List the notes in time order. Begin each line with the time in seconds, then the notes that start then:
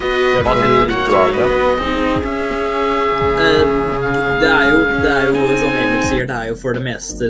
0.00 B3 F#4 B4 D#5
0.44 G#3 G#4 E5
0.88 A#3 F#4 C#5 F#5
1.12 E5
1.32 B3 B4 D#5
1.77 C4 D#4 G#4
2.22 C#4 E5
3.11 C#3
4.01 F5
4.91 C#4
5.33 C4 D#4 G#5